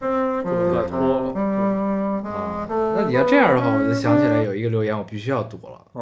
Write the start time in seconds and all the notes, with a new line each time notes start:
0.01 C4
0.44 F3
0.90 C3
1.34 G3
2.22 G#3
2.67 A3
3.12 B3
3.57 C#4
4.03 D4